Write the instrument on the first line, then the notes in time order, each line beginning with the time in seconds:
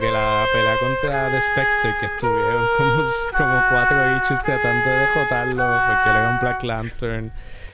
oboe
0.00 C5
1.11 G#4
2.22 A#4
3.32 F#4
4.43 G#4
5.57 F#4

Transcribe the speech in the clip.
que la pelea contra The Spectre, que estuvieron como, como cuatro issues tratando de derrotarlo, porque él era un Black Lantern.